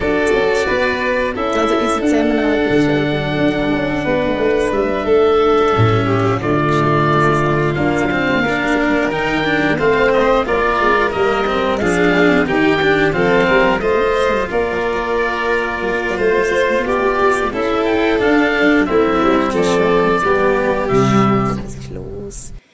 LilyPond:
<<
  \new Staff \with { instrumentName = "oboe" } { \time 4/4 \tempo 4 = 89 d''2 e''4 fis''4~ | fis''2. e''4~ | e''4. d''2 f''8~ | f''4. g''4 f''8 dis''8 d''8~ |
d''8 dis''4 f''4 g''4 f''8~ | f''8 dis''4 d''2~ d''8 | c''4 d''4 e''8 g''8 f''4 | e''4 d''2 e''4 | }
  \new Staff \with { instrumentName = "violin" } { \time 4/4 a'4 b'4 a'2~ | a'2 b'4. a'8~ | a'4 g'8 f'2~ f'8~ | f'8 ais'2 c''4 ais'8~ |
ais'4. gis'4 g'4 a'8 | ais'8 c''4 ais'2~ ais'8 | c''4 g'4 a'2 | e'4 a'4 g'2 | }
  \new Staff \with { instrumentName = "cello" } { \time 4/4 fis'2 e'4 d'4~ | d'1~ | d'8 cis'4 a2 ais8 | c'8 d'4 dis'8 d'8 c'4 f'8~ |
f'8 ais8 c'8 d'4 dis'8 d'8 c'8~ | c'8 f'2.~ f'8~ | f'2 e'4 d'4 | c'2 b4 g4 | }
  \new Staff \with { instrumentName = "tuba" } { \time 4/4 d'8 cis'8 b4 cis'4 d'4 | d4 d'8 cis'8 b8 a8 g8 a8~ | a8 a,4 d2 d'8~ | d'8 ais4 dis4 a4 ais8 |
gis8 g4 f4 dis4 f8 | g8 a4 ais2~ ais8 | a4 b4 cis'4 d'4 | a8 g8 f4 g4 c4 | }
>>